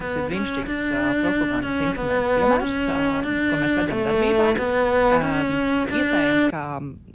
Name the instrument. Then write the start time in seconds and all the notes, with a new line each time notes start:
cello
0.00 B3
0.33 C#4
0.66 D4
1.62 C#4
1.96 B3
2.60 C#4
3.23 D4
3.90 A3
4.58 B3
5.21 C#4
5.90 D4